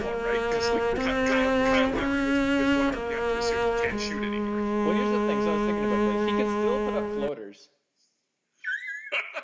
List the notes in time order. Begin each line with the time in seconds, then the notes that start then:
0.00 A#3
0.96 C4
1.98 C#4
2.93 A#3
3.91 G#3